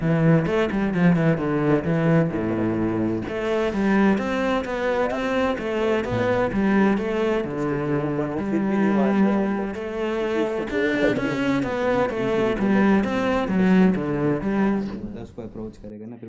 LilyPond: \new Staff \with { instrumentName = "cello" } { \time 4/4 \tempo 4 = 129 e4 a8 g8 f8 e8 d4 | e4 a,2 a4 | g4 c'4 b4 c'4 | a4 b4 g4 a4 |
d2 g2~ | g4 a2 d'4 | cis'4 b4 a4 g4 | c'4 fis4 d4 g4 | }